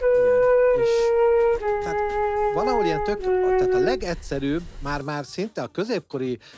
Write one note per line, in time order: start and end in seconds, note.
0.00 0.77 B4
0.77 1.57 A#4
1.60 3.19 G#4
3.19 3.99 F#4